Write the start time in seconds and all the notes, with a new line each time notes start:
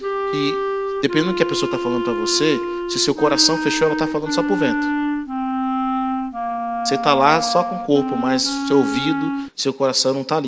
0.00 G4
1.06 F4
3.14 D#4
4.22 D4
5.26 C4
6.32 A#3
7.89 C4
8.42 C#4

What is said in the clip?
que, dependendo do que a pessoa está falando para você, se seu coração fechou, ela está falando só para o vento. Você está lá só com o corpo, mas seu ouvido, seu coração não está ali.